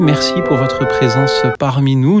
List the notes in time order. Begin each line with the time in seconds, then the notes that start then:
0.00 C4 G4 C5 E5
0.41 B3
0.77 A3 A4 F#5